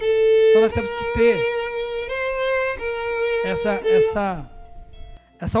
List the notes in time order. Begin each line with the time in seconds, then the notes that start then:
0.00 A4
0.70 A#4
2.08 C5
2.78 A#4
3.82 A4